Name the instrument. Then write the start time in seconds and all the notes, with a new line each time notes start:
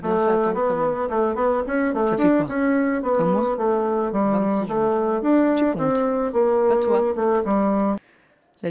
bassoon
0.03 A3
0.54 B3
1.09 A3
1.35 B3
1.66 C#4
1.94 A3
2.17 D4
2.48 C#4
3.02 B3
3.57 A3
4.11 G3
4.68 A3
5.21 D4
5.77 C4
6.32 A#3
7.15 A3
7.45 G3